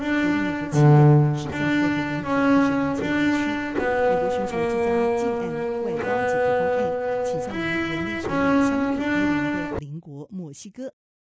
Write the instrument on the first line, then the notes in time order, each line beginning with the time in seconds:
double bass
0.00 D4
0.72 D3
1.52 D4
2.24 C#4
3.01 D4
3.78 B3
4.50 A#3
6.02 B3
7.49 E4
8.27 C#4
8.97 D4